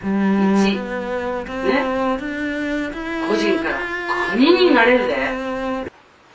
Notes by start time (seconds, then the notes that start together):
0.02 G3
0.73 B3
1.47 C4
2.19 D4
2.93 E4
3.67 F4
4.37 B3
5.10 C4